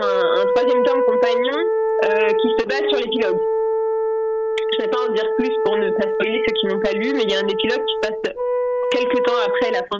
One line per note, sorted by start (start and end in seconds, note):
0.00 1.51 B4
1.51 2.64 A4
2.65 3.03 G#4
3.05 8.35 A4
8.35 9.87 B4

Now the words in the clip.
un, troisième tome compagnon qui se base sur l'épilogue. Je ne vais pas en dire plus pour ne pas spoiler ceux qui n'ont pas lu, mais il y a un épilogue qui se passe quelques temps après la fin